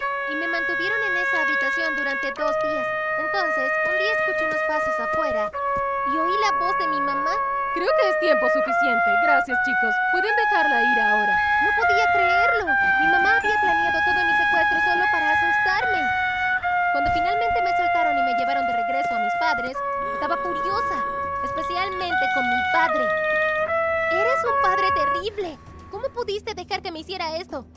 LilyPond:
\new Staff \with { instrumentName = "trumpet" } { \time 4/4 \tempo 4 = 76 cis''2. dis''4~ | dis''2. cis''4~ | cis''2 dis''4 f''4 | fis''4 gis''2 f''4 |
g''4 gis''2. | fis''4 f''2.~ | f''4 cis''2. | fis''4 dis''4 e''4 cis''4 | }